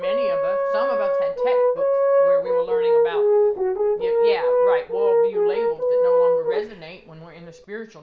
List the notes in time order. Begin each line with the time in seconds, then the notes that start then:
0.00 C#5
1.36 B4
1.76 C#5
2.44 B4
2.67 A#4
3.11 G#4
3.56 F#4
3.75 G#4
3.99 A#4
4.39 B4
4.89 A#4
5.32 G#4
5.53 A#4
5.78 B4
6.44 A#4
6.53 G#4